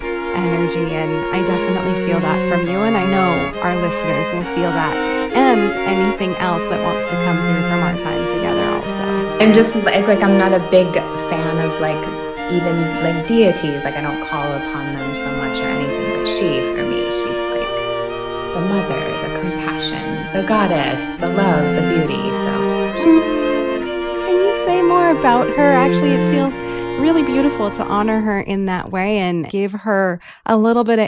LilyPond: <<
  \new Staff \with { instrumentName = "violin" } { \time 4/4 \tempo 4 = 68 ais'4 cis''2 f''4 | dis''4 fis''4 f''4 dis''4 | f''4 d''4 dis''4 d''4 | dis''2 f''4 g''4~ |
g''4 f''4 dis''4 d''4~ | d''8 dis''4. g''2 | f''4 dis''2 d''4 | c''2 ais'2 | }
  \new Staff \with { instrumentName = "violin" } { \time 4/4 f'4 ais'4. c''8 cis''4 | c''4 ais'4 gis'8 ais'8 c''4~ | c''4 ais'2.~ | ais'1~ |
ais'4 c''2 ais'4~ | ais'1 | a'4 ais'4 c''4 ais'4~ | ais'4 a'4 f'2 | }
  \new Staff \with { instrumentName = "viola" } { \time 4/4 cis'4 f'4 fis'4 gis'4~ | gis'4 cis'8 dis'8 f'8 fis'8 gis'4~ | gis'4 f'4 g'4 gis'8 f'8 | g'2 d'4 dis'4~ |
dis'4 c'4 f'2 | g'2 dis'4 d'4 | c'4 g'4 f'2 | g'4 f'8 dis'8 cis'2 | }
  \new Staff \with { instrumentName = "cello" } { \time 4/4 ais4. gis8 fis4 cis4 | gis4 ais8 c'8 cis'4 gis4 | f4 ais8 gis8 g8 dis8 ais4 | dis2 ais4 dis'4~ |
dis'4 a2 ais4 | ais,4 dis2. | f4 g4 a4 ais4 | dis4 f4 ais,2 | }
>>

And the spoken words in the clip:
energy. And I definitely feel that from you. And I know our listeners will feel that and anything else that wants to come through from our time together also. I'm just like like I'm not a big fan of like even like deities like I don't call upon them so much or anything but she for me she's like the mother, the compassion, the goddess, the love, the beauty. So she's mm. Can you say more about her? Actually, it feels really beautiful to honor her in that way and give her a little bit of